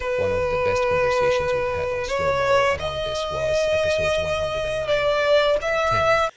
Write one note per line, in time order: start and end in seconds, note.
0.00 2.07 B4
2.07 2.77 C#5
2.79 4.87 D#5
4.87 5.57 D5
5.61 6.29 E5